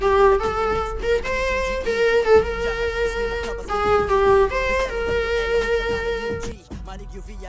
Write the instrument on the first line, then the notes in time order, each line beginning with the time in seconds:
viola
0.01 G4
0.39 A4
1.02 A#4
1.23 C5
1.85 A#4
2.25 A4
2.42 A#4
3.68 G#4
4.08 G4
4.50 C5
4.89 A#4